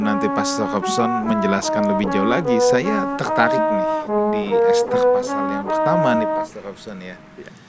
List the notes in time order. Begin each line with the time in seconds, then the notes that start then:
0.00 C#4
0.81 F#4
1.25 E4
1.63 D#4
2.05 C#4
2.43 B3
2.82 C#4
3.27 D#4
4.06 G#3
4.46 A#3
4.88 B3
5.25 C#4
5.67 D#4